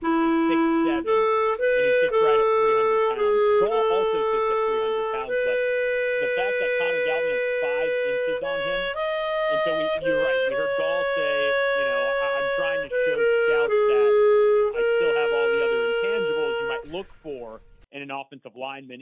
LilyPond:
\new Staff \with { instrumentName = "clarinet" } { \time 4/4 \tempo 4 = 114 e'2 a'4 b'4 | a'2 gis'4 a'4~ | a'2 b'2~ | b'1 |
cis''4 dis''2 c''4 | cis''1~ | cis''8 b'8 ais'4 gis'2 | ais'1 | }